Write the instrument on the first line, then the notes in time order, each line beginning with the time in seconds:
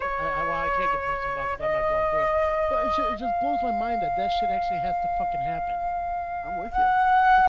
flute
0.00 C#5
1.59 D#5
3.17 F5
6.72 F#5